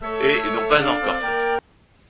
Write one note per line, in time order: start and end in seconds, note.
0.00 0.81 A3
0.00 1.21 A4
0.00 0.78 C#5
0.00 0.79 E5
0.78 1.01 D4
0.78 1.59 D5
0.78 1.20 F5
1.01 1.21 C4
1.21 1.59 A#3
1.21 1.59 A#4
1.21 1.59 G5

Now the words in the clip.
et, n'ont pas encore fait.